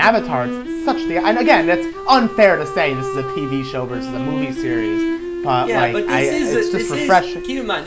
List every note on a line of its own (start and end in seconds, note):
0.00 0.65 B3
0.65 1.93 E4
1.93 3.88 G4
3.89 4.54 C4
4.55 5.19 E4
5.19 7.80 F4